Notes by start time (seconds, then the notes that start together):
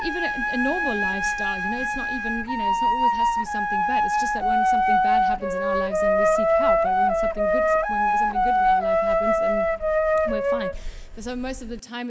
0.00 G#5
2.47 A#5
3.45 G#5
4.39 F#5
5.40 C#5
5.89 D#5
6.35 E5
6.84 F#5
7.09 E5
7.35 D#5
7.83 G#5
8.32 F#5
8.80 E5
9.79 D#5
10.27 C#5